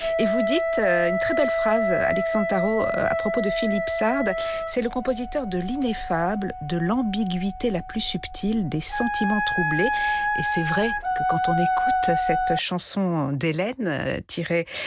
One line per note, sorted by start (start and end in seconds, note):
0.00 4.73 E5
4.73 8.89 F#5
8.89 11.00 G#5
11.02 12.59 F#5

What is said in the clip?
Et vous dites euh, une très belle phrase, Alexandre Tarot, euh, à propos de Philippe Sard. C'est le compositeur de l'ineffable, de l'ambiguïté la plus subtile, des sentiments troublés. Et c'est vrai que quand on écoute cette chanson d'Hélène, euh, tirée